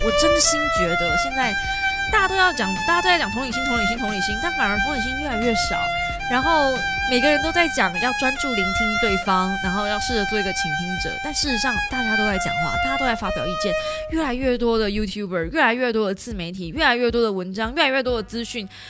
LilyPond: \new Staff \with { instrumentName = "violin" } { \time 4/4 \tempo 4 = 136 d''4 e''4 f''4 g''4~ | g''4 a''2. | f''4 g''2. | f''2 g''2~ |
g''2 gis''4 f''4~ | f''4 g''2.~ | g''2 gis''4 g''4 | f''2 dis''2 | }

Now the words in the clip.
我真心觉得现在。大家都要讲，大家都在讲同理心，同理心，同理心，但反而同理心越来越少。然后每个人都在讲要专注聆听对方，然后要试着做一个倾听者。但事实上，大家都在讲话，大家都在发表意见。越来越多的 YouTuber，越来越多的自媒体，越来越多的文章，越来越多的资讯，